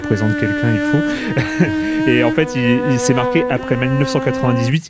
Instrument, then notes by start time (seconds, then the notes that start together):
cello
0.00 D4
1.18 D#4
2.36 B3
3.58 C4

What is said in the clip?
présente quelqu'un, il faut. et en fait, il, il s'est marqué après 1998,